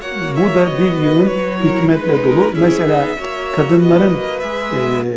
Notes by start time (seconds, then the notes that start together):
0.00 A#3 F#4 C#5 F#5
0.35 E5
0.62 B3 D#5
0.95 B4
1.25 F#3 C#5
1.58 E4 A#4
1.90 G#3 D#4 B4
2.23 A#4
2.52 C#4 E4 G#4 E5
2.85 B3 D#4
3.16 A#3 F#4 C#5
3.78 B3 B4 D#5
4.10 A#3
4.40 G#3 G#4 E5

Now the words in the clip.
bu da bir yığın hikmetle dolu. Mesela kadınların e,